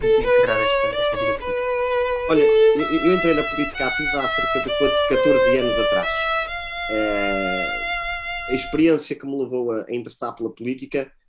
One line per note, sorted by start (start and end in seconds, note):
0.01 0.24 A4
0.24 0.47 B4
0.47 0.92 C#5
0.92 1.14 D5
1.14 1.37 C#5
1.40 2.33 B4
2.34 2.78 A4
2.78 3.71 E5
3.74 4.18 F#5
4.18 4.65 E5
4.67 5.11 D5
5.11 5.58 C5
5.58 6.02 D5
6.02 6.47 E5
6.47 8.79 F5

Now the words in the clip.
integrar esta, esta vida política? Olha, eu, eu entrei na política ativa há cerca de 14 anos atrás. É, a experiência que me levou a, a interessar pela política